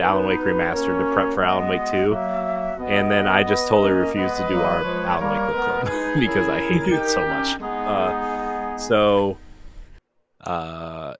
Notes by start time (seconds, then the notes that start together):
0.00 B3 D#4 F#4 B4
0.67 A#3 C#4 C#5
1.38 G#3 B3 D#5
2.08 F#3 A#3 E5
2.75 B2 B3 D#5
3.45 B3
3.79 A#3 C#4
4.14 G#3 B3 B4
4.50 F#3 A#3
4.81 F3 G#3 C#5
5.18 G3 A#3 A#4
5.50 G#3 B3 B4
5.85 D#4 G#4
6.22 C#3 E4 A#4
6.89 D#3 D#4 G4
7.24 C#4
7.58 G#3 B3 D#4 G#4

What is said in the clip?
Alan Wake Remastered to prep for Alan Wake Two. And then I just totally refused to do our Alan Wake book club because I hated it so much. Uh, so uh